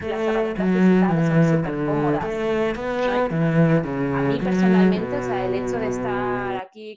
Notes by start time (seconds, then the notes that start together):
0.00 A3
0.57 F#3
1.09 E3
1.66 D3
2.21 A3
2.75 B3
3.30 E3
3.84 C#3
4.40 F#3
4.96 B2